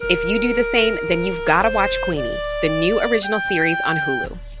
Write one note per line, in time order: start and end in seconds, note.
0.00 1.60 A#4
1.60 2.14 C5
2.15 3.22 D5
3.22 4.26 G5